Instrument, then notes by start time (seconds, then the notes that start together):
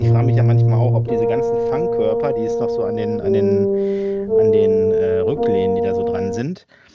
tuba
0.00 A#2
1.07 A#3
3.21 G3
4.27 A3
5.36 A#3